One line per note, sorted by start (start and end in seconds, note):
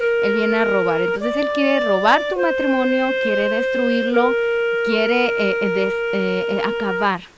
0.00 1.18 A#4
1.20 2.36 D5
2.36 4.12 C5
4.12 7.06 A#4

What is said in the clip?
él viene a robar. Entonces él quiere robar tu matrimonio, quiere destruirlo, quiere eh, eh, eh, acabar.